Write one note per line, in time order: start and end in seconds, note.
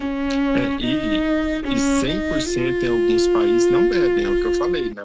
0.00 0.81 C#4
0.81 1.63 D#4
1.64 2.05 C#4
2.07 2.46 D#4
2.46 4.92 F4